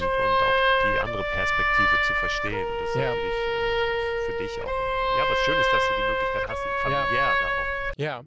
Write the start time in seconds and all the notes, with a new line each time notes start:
0.00 C5
1.05 D5
2.52 A#4
4.66 C5
6.48 C#5